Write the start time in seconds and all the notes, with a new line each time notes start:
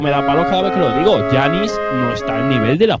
0.00 C#4 G#4 C#5 F5
0.56 C4 A4 D#5 F#5
1.10 C#4 G#4 C#5 E5
1.65 G#3 C5 D#5
2.18 C#4 C#5 E5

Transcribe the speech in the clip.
me da palos cada vez que lo digo, Janis no está al nivel de las